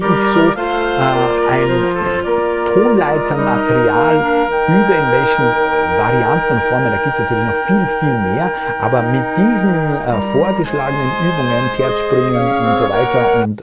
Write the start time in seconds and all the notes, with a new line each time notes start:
0.00 G3 G4 A#4 D5
0.55 A3 F4 C5 F5
1.10 A#3 D5
1.41 A#4
1.67 F3 C5
1.94 A4
2.23 A#3 A#4 D5
3.09 G#3
3.34 G3 D#4 D#5
3.64 D#3
3.92 A#3 F5
4.21 D4
4.46 D#3 D#4 G5
8.97 D#4
10.10 G3 A#5
10.64 G#3 C5 G#5
11.77 G#4 D#5
12.31 C#4 C#5 F5
12.62 C4
12.90 A#3 A#4 F#5